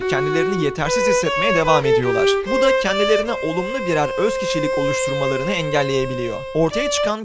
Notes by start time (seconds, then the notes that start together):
0.00 F#4
0.84 B4
1.23 C#5
1.62 B4
1.82 A4
2.03 G4
2.45 C5
2.84 D5
3.25 C5
6.70 D5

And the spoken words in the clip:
kendilerini yetersiz hissetmeye devam ediyorlar. Bu da kendilerine olumlu birer öz kişilik oluşturmalarını engelleyebiliyor. Ortaya çıkan